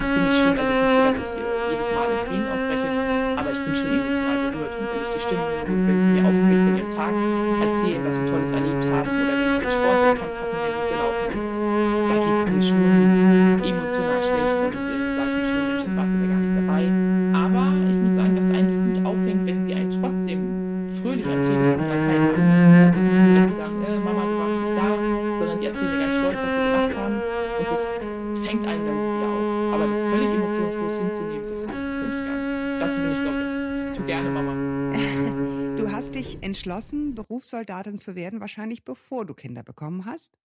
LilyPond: \new Staff \with { instrumentName = "cello" } { \time 4/4 \tempo 4 = 53 cis'8 c'8 ais4 c'4 cis'4 | ais4 fis4 gis4 cis4 | cis'8 b8 ais4 gis4 fis4 | b4 cis'4 fis2~ |
fis2~ fis8. cis8 dis8 f16~ | f16 fis8 gis2 cis'8 c'8 ais16~ | ais8. gis2.~ gis16 | cis'2 cis2 | }